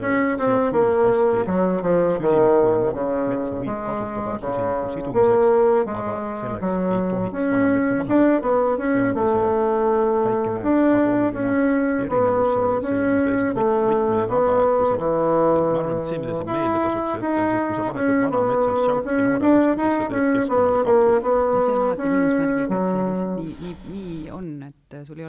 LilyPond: \new Staff \with { instrumentName = "bassoon" } { \time 4/4 \tempo 4 = 82 cis'8 c'8 ais4 fis8 f8 dis4 | cis4 gis4 cis4 ais4 | gis4 fis4 cis'4 d'8 b8 | cis'8 a2 d'4 cis'8~ |
cis'8 b4 cis'4 a4 b8~ | b8 e2 e'4 dis'8~ | dis'8 cis'8 b4 cis'8 d'8 dis'8 cis'8 | b8 ais8 b4 cis'4 fis4 | }